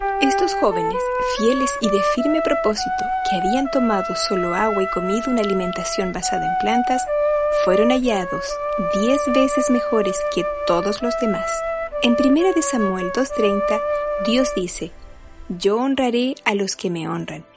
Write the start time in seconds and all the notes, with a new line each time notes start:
0.00 G4
0.70 A4
0.92 B4
1.35 C#5
1.82 D5
2.16 E5
2.75 F#5
3.63 E5
6.19 F#5
7.06 D5
8.04 C#5
8.48 D5
10.98 E5
11.91 D5
12.37 C#5
13.28 D5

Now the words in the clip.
Estos jóvenes, fieles y de firme propósito, que habían tomado solo agua y comido una alimentación basada en plantas, fueron hallados diez veces mejores que todos los demás. En 1 de Samuel 2.30, Dios dice, Yo honraré a los que me honran.